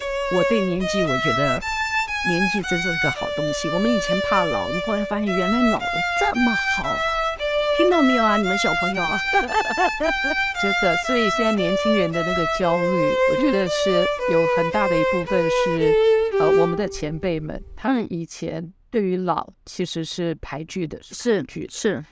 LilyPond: \new Staff \with { instrumentName = "violin" } { \time 4/4 \tempo 4 = 114 cis''4. dis''8 e''4 a''4 | gis''4 fis''4 d''2~ | d''2 e''4 f''4 | g''4 e''4 d''4 e''4 |
f''4 g''4 a''4 g''4 | f''4 e''4 d''4 e''4 | c''2 d''4 b'4 | c''4 b'4 a'4 g'4 | }